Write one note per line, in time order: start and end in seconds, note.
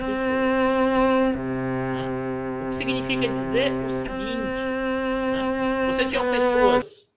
0.00 1.34 C4
1.34 4.07 C3
4.08 6.12 C4
6.13 6.81 B3